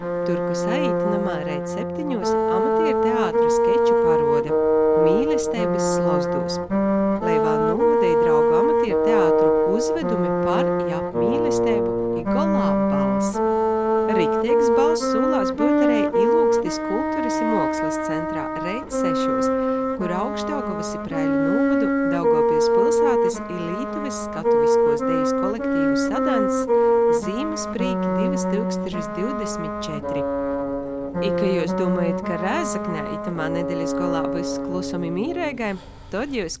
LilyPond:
\new Staff \with { instrumentName = "bassoon" } { \time 4/4 \tempo 4 = 54 f2 a4 ais4 | dis4 f4 g8 a8 ais4 | dis4 f4 ais,4 g4 | a4 ais8 c'8 d'8 ais8 dis'4~ |
dis'4 c'4 gis4 cis'4 | ais4 gis4 ais8 c'8 cis'8 c'8 | ais8 gis8 fis4 gis4 cis4 | f8 fis8 gis4 cis2 | }